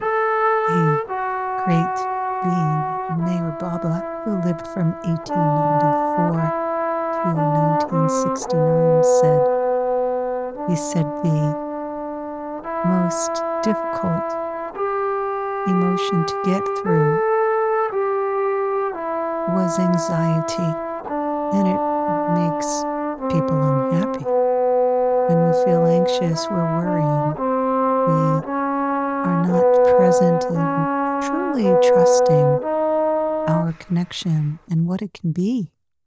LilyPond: \new Staff \with { instrumentName = "trombone" } { \time 4/4 \tempo 4 = 57 a'4 fis'2 e'4~ | e'4 d'4 e'4 d'8 c'8 | b2 d'2 | e'2 g'2 |
a'4 g'4 e'2 | d'2 c'4 b4~ | b4 e'8 d'8 c'4 cis'4 | b4 cis'4 b4 dis'4 | }